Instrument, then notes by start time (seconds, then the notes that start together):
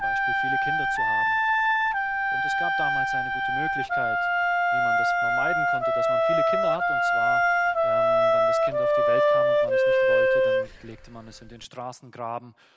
clarinet
0.00 G5
0.96 A5
1.93 G5
3.88 F5
5.80 E5
6.77 F5
7.74 E5
8.71 D5
9.68 C5